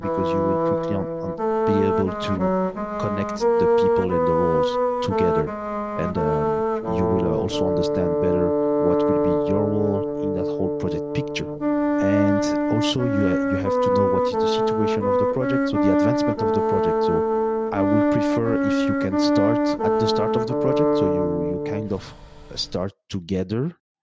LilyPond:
\new Staff \with { instrumentName = "bassoon" } { \time 4/4 \tempo 4 = 88 e2 a4 gis8 fis8 | gis4 ais4 b4. a8 | gis4 a4 a,4 d4~ | d1~ |
d4 d'2 cis'4 | b4 a4 b8 cis'8 d'4 | a2 d'4 cis'4 | d'4 a4 d2 | }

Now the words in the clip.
because you will quickly on, on be able to connect the people and the roles together. And um, you will uh, also understand better what will be your role in that whole project picture. And also you, uh, you have to know what is the situation of the project. So the advancement of the project. So I would prefer if you can start at the start of the project. So you, you kind of start together.